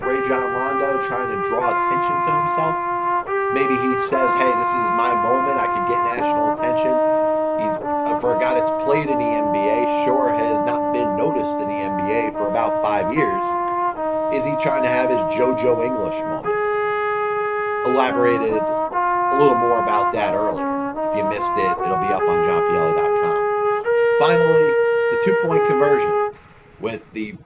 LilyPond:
\new Staff \with { instrumentName = "trombone" } { \time 4/4 \tempo 4 = 73 g'2 f'2 | g'4 f'2~ f'8 d'8 | dis'4. d'8 dis'4 d'4~ | d'2. dis'4 |
f'4 dis'2. | gis'2 cis'8 dis'8 f'4~ | f'8 dis'8 cis'8 dis'8 f'8 fis'8 gis'4~ | gis'4 ais'2 gis'4 | }